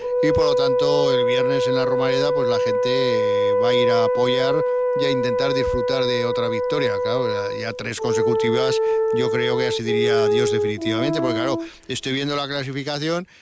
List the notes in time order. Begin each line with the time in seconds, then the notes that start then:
0.00 B4
7.97 A4
9.84 G#4
10.76 E4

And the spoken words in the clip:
y por lo tanto el viernes en la Romareda pues la gente va a ir a apoyar y a intentar disfrutar de otra victoria. Claro, ya tres consecutivas, yo creo que así diría adiós definitivamente, porque claro, estoy viendo la clasificación,